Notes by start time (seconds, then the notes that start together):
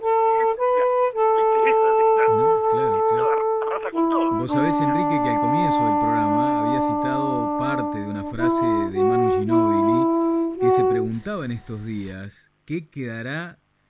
0.00 A4
0.57 B4
1.13 A4
3.90 E4
4.44 D4
8.34 E4
8.91 F#4
9.44 E4
10.55 F#4